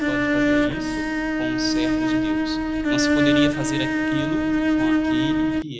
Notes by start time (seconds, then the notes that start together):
0.00 D4
0.72 D#4
2.84 D4
3.53 D#4